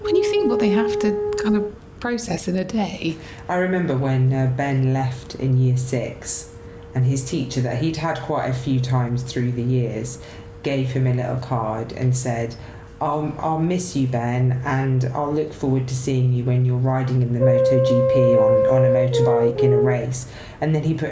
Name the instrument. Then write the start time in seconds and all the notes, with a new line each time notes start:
horn
0.00 G#4
1.72 A#4
17.39 C5
19.11 A#4
19.55 G#4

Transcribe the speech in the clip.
when you think what they have to kind of process in a day, I remember when uh, Ben left in year six, and his teacher that he'd had quite a few times through the years gave him a little card and said, I'll, I'll miss you, Ben, and I'll look forward to seeing you when you're riding in the MotoGP on, on a motorbike in a race. And then he put